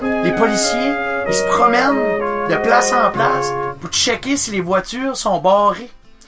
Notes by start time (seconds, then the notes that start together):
0.00 C4 G#4 D#5 G#5
0.33 F#5
0.61 C#4 F5
0.95 C#5
1.25 F#3 A#4 D#5
1.57 F5
1.87 G#3 D#4 D#5
2.20 F4 C#5
2.51 F#4 C5 D#5
3.12 C#3 F4 G#4 C#5